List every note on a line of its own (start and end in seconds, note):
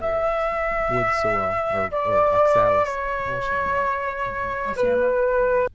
0.00 1.90 E5
1.91 2.84 D5
2.84 4.75 C#5
4.76 5.68 B4